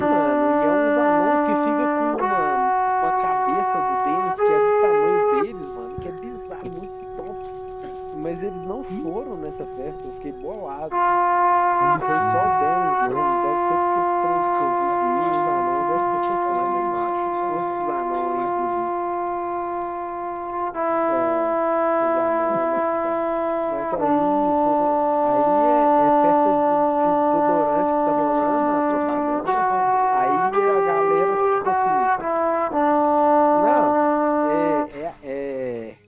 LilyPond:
\new Staff \with { instrumentName = "trombone" } { \time 4/4 \tempo 4 = 55 d'2 fis'2 | gis'4 fis'2.~ | fis'2 f'4 fis'4 | f'1~ |
f'2. e'4~ | e'2 d'2~ | d'2. fis'4 | g'4 fis'8 e'8 d'2 | }